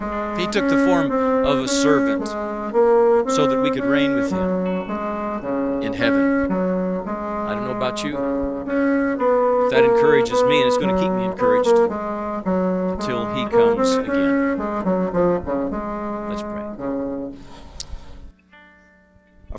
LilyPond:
\new Staff \with { instrumentName = "bassoon" } { \time 4/4 \tempo 4 = 111 gis4 cis'4 c'4 cis'4 | gis4 ais4 c'4 cis'4 | fis4 gis4 cis4 cis'4 | fis4 gis2 cis4 |
cis'4 b4 ais4 b4 | fis4 b8 ais8 gis4 fis4 | gis4 ais8 c'8 cis'4 gis8 fis8 | f8 cis8 gis2 cis4 | }